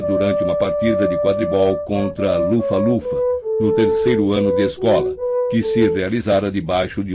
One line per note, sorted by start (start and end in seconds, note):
0.00 1.92 D5
1.92 2.13 C#5
2.17 2.57 D5
2.57 3.00 C#5
3.02 3.42 B4
3.42 4.28 A4
4.32 4.75 B4
4.77 5.17 F#4
5.17 5.60 B4
5.61 6.04 A4